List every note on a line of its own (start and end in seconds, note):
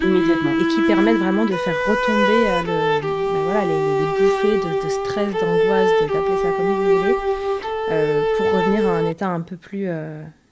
0.00 1.51 E4
1.51 2.64 B4
2.65 3.02 A4
3.02 5.30 G4
5.32 6.08 A4
6.08 7.60 G4
7.62 9.12 A4